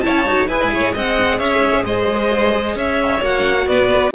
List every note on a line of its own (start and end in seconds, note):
0.00 0.25 E4
0.00 0.48 C#5
0.00 0.45 A5
0.07 0.26 C#4
0.26 0.47 D#4
0.26 0.48 F#4
0.47 0.93 E4
0.47 3.22 G#4
0.47 0.71 B4
0.47 0.93 G#5
0.74 0.94 C#5
0.94 1.40 C4
0.94 1.38 D#5
0.94 1.38 F#5
1.38 1.84 C#4
1.38 1.83 C#5
1.38 1.84 E5
1.84 2.75 G#3
1.84 2.75 C5
1.84 2.76 D#5
2.75 3.20 C#4
2.75 3.66 C#5
2.75 3.23 E5
3.22 3.66 A#3
3.22 4.11 F#4
3.22 3.68 F#5
3.66 4.11 B3
3.66 4.11 B4
3.66 4.11 D5